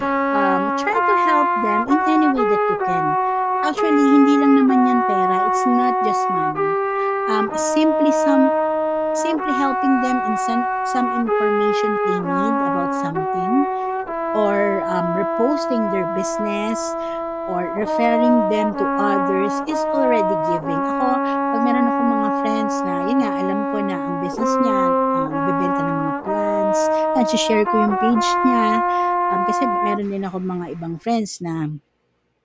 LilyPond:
\new Staff \with { instrumentName = "trombone" } { \time 4/4 \tempo 4 = 64 cis'4 f'4 fis'8 gis'8 fis'4 | gis'4 fis'2 g'4 | dis'2 fis'2 | gis'4 cis'4 fis'4 e'4~ |
e'2. dis'4 | cis'4 dis'4 cis'2~ | cis'2 c'4 cis'4 | dis'4. f'16 fis'16 f'2 | }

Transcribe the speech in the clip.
um, try to help them in any way that you can. Actually, hindi lang naman yan pera. It's not just money. Um, simply some simply helping them in some, some information they need about something or um, reposting their business or referring them to others is already giving. Ako, pag meron ako mga friends na, yun nga, alam ko na ang business niya, uh, nagbebenta ng mga plants, and share ko yung page niya. Um, kasi meron din ako mga ibang friends na